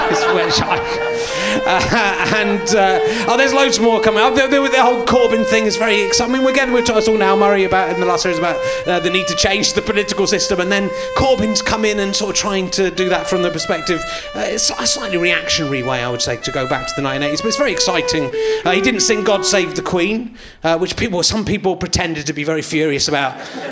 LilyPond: \new Staff \with { instrumentName = "violin" } { \time 4/4 \tempo 4 = 95 a'4 ais'4 c''4 ais'4~ | ais'8 a'8 ais'4 a'4 ais'4 | c''4 ais'4 c''8 ais'8 a'4 | ais'4 c''4 d''4 c''4~ |
c''1~ | c''8 d''4 e''4 d''4.~ | d''2 e''4 d''8 cis''8 | b'4 a'8 g'8 fis'2 | }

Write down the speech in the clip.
which I, uh, and uh, oh, there's loads more coming up. The, the, the, whole Corbyn thing is very exciting. I mean, again, we were talking Al Murray about in the last series about uh, the need to change the political system, and then Corbyn's come in and sort of trying to do that from the perspective, uh, it's a slightly reactionary way, I would say, to go back to the 1980s. But it's very exciting. Uh, he didn't sing "God Save the Queen," which people, some people pretended to be very furious about.